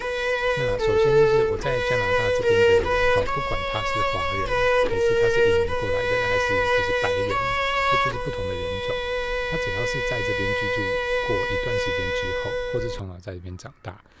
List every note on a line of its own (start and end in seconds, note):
0.00 0.79 B4
0.79 1.60 A4
1.62 2.43 B4
2.43 2.83 A#4
2.84 3.24 B4
3.26 4.47 C#5
4.47 4.87 B4
4.89 5.68 A#4
5.68 7.30 B4
7.30 8.11 C#5
8.12 12.98 B4